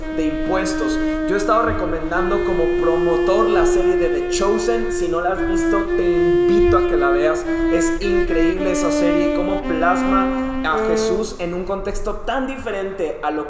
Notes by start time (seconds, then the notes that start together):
0.00 D#4
2.14 F4
5.36 E4
5.87 F4
7.44 E4
8.02 F4
8.28 E4
8.58 D4
9.62 C4
10.71 A3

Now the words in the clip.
de impuestos. Yo he estado recomendando como promotor la serie de The Chosen. Si no la has visto, te invito a que la veas. Es increíble esa serie, cómo plasma a Jesús en un contexto tan diferente a lo